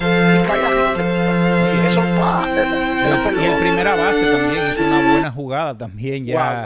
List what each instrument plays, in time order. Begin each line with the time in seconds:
0.00 cello F3, viola A4, violin C5 F5
0.47 cello C4, viola G4, violin E5
0.94 cello F3, viola A4, violin F5
2.36 cello C4, viola E4, violin G5
3.10 violin A#4
3.32 cello C#4, violin A4 A5
3.81 cello D4, viola D4, violin F#5
4.55 violin G5
4.76 cello C#4, viola E4, violin A5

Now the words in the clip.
y caía arriba en segunda. Oye, Eso pasa. y el, y el pelota. primera base también hizo una buena jugada también ya.